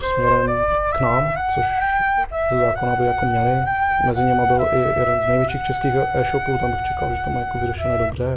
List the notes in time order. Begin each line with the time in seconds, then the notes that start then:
0.01 C5
0.47 D5
0.92 E5
1.35 F#5
1.80 G5
2.31 E5
2.75 F#5
3.65 G5
4.14 F#5
4.58 E5
5.47 F#5
7.77 E5